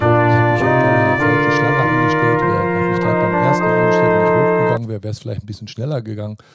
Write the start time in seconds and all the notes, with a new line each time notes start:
0.00 A#2 D4 F4 D5
0.59 C3 D#4
1.18 D3 F4 A#4
1.81 D#3
2.40 F3 C5
3.03 D#4
3.31 D4
3.59 D#4 A4